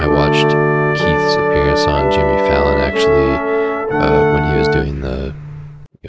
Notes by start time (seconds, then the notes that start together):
0.00 D3 A3 F#4 D5
0.98 F#3 D4 A4
1.94 G3 B4 E5
2.91 A3 C#4 A4
3.89 D3 A3 F#5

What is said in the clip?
I watched Keith's appearance on Jimmy Fallon. Actually, uh, when he was doing the you